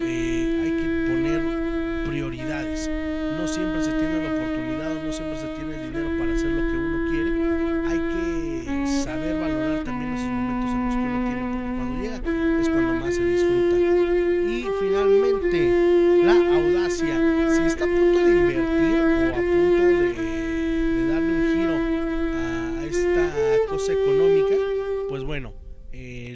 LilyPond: \new Staff \with { instrumentName = "viola" } { \time 4/4 \tempo 4 = 76 e'2. dis'4~ | dis'2.~ dis'8 e'8~ | e'2. cis'8 dis'8~ | dis'8 b2. e'8~ |
e'8 f'2 g'4 f'8~ | f'4. e'4 f'4 e'8~ | e'8 f'4 e'2~ e'8~ | e'4 f'8 a'8 g'2 | }